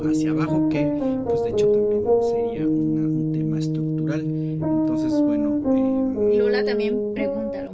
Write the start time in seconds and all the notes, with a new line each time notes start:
0.00 D#3
0.46 D#4
0.73 D4
0.99 C4
1.25 A#3
1.52 G#3
2.05 A#3
2.55 D#3
4.61 D#4
5.10 D4
5.64 C4
6.14 G#3
7.17 C#4